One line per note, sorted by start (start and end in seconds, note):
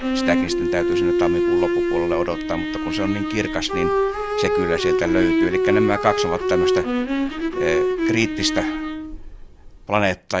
0.00 0.45 C4
0.47 2.29 F4
2.30 3.66 D#4
3.69 4.13 G4
4.13 4.78 G#4
4.78 5.01 F#4
5.05 5.50 E4
5.50 5.92 F#4
5.92 6.38 G#4
6.40 6.83 F#4
6.83 7.06 B3
7.06 7.28 C#4
7.30 7.40 D#4
7.40 7.51 E4
7.52 7.97 F#4
7.97 8.20 E4
8.22 9.13 D#4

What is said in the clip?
sitäkin sitten täytyy sinne tammikuun loppupuolelle odottaa, mutta kun se on niin kirkas, niin se kyllä sieltä löytyy. Eli nämä kaksi ovat tämmöistä e, kriittistä planeettaa,